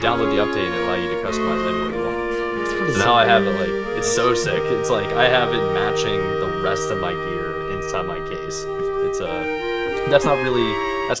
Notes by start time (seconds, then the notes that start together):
0.00 C#4 F4 G#4 C#5
0.61 A#3 A#4
1.25 A3 F#4 C5 D#5
1.91 A#3 F4 A#4 D5
2.55 G#3
3.19 G3 G4
3.83 A#3 G#4
4.13 F4
4.43 D#3 G4 D#5
8.64 G4
9.25 D#4 A#4 G5
9.58 F4
9.90 D#4 G4
10.20 C5 G#5
10.51 E4 C#5 A#5